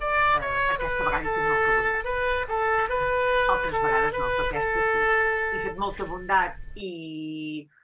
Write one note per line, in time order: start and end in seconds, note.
0.00 0.40 D5
0.40 0.78 C#5
0.78 1.20 B4
1.24 2.04 A4
2.04 2.46 B4
2.48 2.89 A4
2.89 3.71 B4
3.72 4.12 A4
4.12 4.53 B4
4.54 5.78 A4